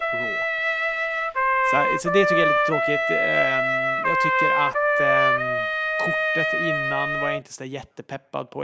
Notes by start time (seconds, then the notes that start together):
0.00 E5
1.35 C5
2.05 D5
2.71 E5
4.04 C5
4.74 D5
5.37 D#5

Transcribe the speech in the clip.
Raw. Så, så det tycker jag är lite tråkigt. Um, jag tycker att um, kortet innan var jag inte så jättepeppad på.